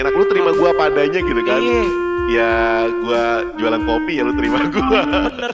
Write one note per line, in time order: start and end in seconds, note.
0.00 1.17 G4
1.17 3.51 F4
3.51 4.10 D#4
4.14 4.72 D4
4.72 5.00 C4
5.00 5.29 D4